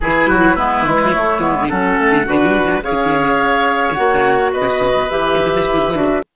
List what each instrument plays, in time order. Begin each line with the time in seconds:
0.00 bassoon E3, clarinet E4, oboe G#4, flute B4
0.29 bassoon F#3, oboe F#4
0.55 bassoon G#3, clarinet B3, oboe E4
0.85 bassoon E3, clarinet G#3
1.10 clarinet A3, flute C#5
1.17 bassoon A3
1.38 bassoon G#3, clarinet B3
1.68 bassoon F#3, clarinet C#4, oboe A4, flute F#5
1.98 bassoon A3
2.25 bassoon D4, clarinet F#4, oboe B4
2.82 bassoon C#4, clarinet G#4, oboe C#5, flute F5
3.93 bassoon A#3, clarinet F#4, flute F#5
4.52 bassoon B3, oboe B4, flute D#5
5.09 bassoon E3, clarinet G4, flute E5
5.66 bassoon E4
5.94 bassoon D4, clarinet F#4